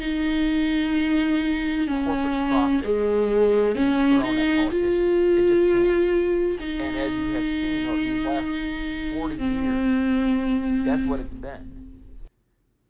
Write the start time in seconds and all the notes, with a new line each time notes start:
0.00 D#4
1.87 C#4
2.83 G#3
3.75 C#4
4.23 D#4
4.70 F4
6.60 D#4
9.37 C4